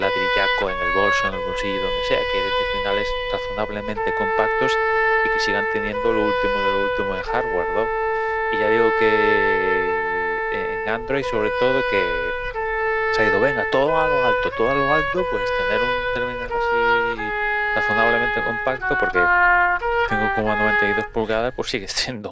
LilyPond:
\new Staff \with { instrumentName = "oboe" } { \time 4/4 \tempo 4 = 91 b'4 cis''4 b'2~ | b'2 a'2~ | a'4 b'2 a'4~ | a'1~ |
a'4 b'2 a'4~ | a'4 b'4 cis''4 b'4~ | b'4 ais'4 gis'2~ | gis'8 fis'8 f'4 ais'8 g'8 gis'4 | }